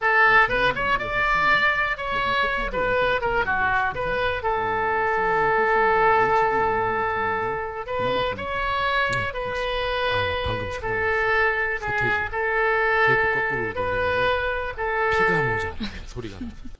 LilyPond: \new Staff \with { instrumentName = "oboe" } { \time 4/4 \tempo 4 = 122 a'4 b'8 cis''8 d''2 | cis''4. b'4 ais'8 fis'4 | b'4 a'2.~ | a'1 |
b'4 cis''2 b'4~ | b'2 a'2 | gis'4 a'2. | b'2 a'2 | }